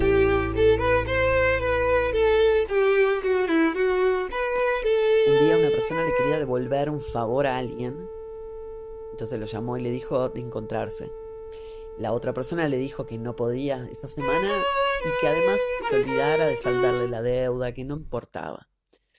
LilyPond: \new Staff \with { instrumentName = "violin" } { \time 4/4 \tempo 4 = 112 g'4 a'8 b'8 c''4 b'4 | a'4 g'4 fis'8 e'8 fis'4 | b'4 a'2 b'4 | a'1~ |
a'1~ | a'1~ | a'2~ a'8 b'8 cis''4 | b'4. ais'16 gis'16 ais'4 fis'4 | }